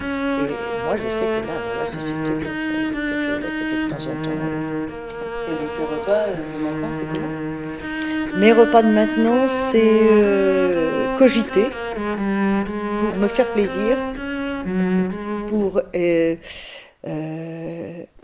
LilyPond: \new Staff \with { instrumentName = "cello" } { \time 4/4 \tempo 4 = 123 cis'4 ais4 a4 ais4 | dis4 dis'4 d'4 dis'4 | dis2 ais2~ | ais4 dis2. |
dis'4 d'4 dis'4 c'4 | gis4 cis'4 c'4 cis'8 c'8 | ais8 gis8 g4 gis4 ais4 | c'4 cis'4 fis4 gis4 | }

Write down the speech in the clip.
Et moi, je sais que là, alors là, c'était bien ça, le café au lait, c'était de temps en temps. Euh. Et donc tes repas de maintenant, c'est comment? Mes repas de maintenant, c'est euh, cogiter pour me faire plaisir, pour euh,